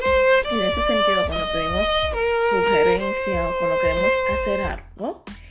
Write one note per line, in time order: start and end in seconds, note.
0.00 0.43 C5
0.43 1.29 D5
1.32 2.12 D#5
2.12 2.98 A#4
2.98 4.70 C5